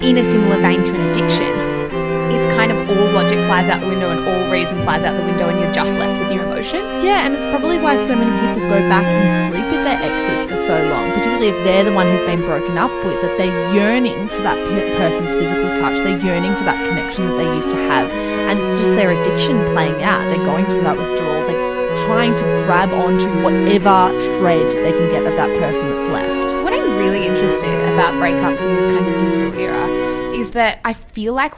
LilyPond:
<<
  \new Staff \with { instrumentName = "violin" } { \time 4/4 \tempo 4 = 63 a'4 b'4 c''4 d''8 dis''16 f''16 | dis''4 d''2 dis''4~ | dis''4 gis''4 g''4 f''4 | dis''4 cis''2 dis''4 |
f''4 fis''4 dis''2 | cis''2 dis''8 cis''4.~ | cis''4 b'2 cis''4 | dis''4 cis''2 b'4 | }
  \new Staff \with { instrumentName = "violin" } { \time 4/4 f'2 g'4 gis'4 | g'1 | gis'8 ais'8 c''4 ais'4 gis'8 ais'8 | c''4 ais'2 gis'4~ |
gis'4 ais'4 fis'4 b'4~ | b'4 ais'4 b'2 | ais'4 fis'4 gis'4. fis'8~ | fis'8 b'4. ais'4 fis'4 | }
  \new Staff \with { instrumentName = "viola" } { \time 4/4 c'4 d'4 c'2~ | c'4 b2 c'4~ | c'4 f'8 dis'8 cis'8 dis'8 f'4~ | f'2. dis'4 |
cis'2 b8 cis'8 dis'8 fis'8 | gis'4 fis'2 gis'4 | fis'8 e'8 dis'2 cis'4 | dis'8 fis'8 gis'8 cis'8 fis'8 e'8 dis'4 | }
  \new Staff \with { instrumentName = "cello" } { \time 4/4 f4 e8 d8 e4 f4 | c4 g2 c'8 ais8 | gis8 g8 f4 ais8 c'8 cis'4 | a4 ais2 c'4 |
cis'4 ais4 b8 ais8 gis8 fis8 | e4 fis4 b4 e4 | fis4 b,4 gis4 ais4 | b8 dis8 e8 cis8 fis4 b,4 | }
>>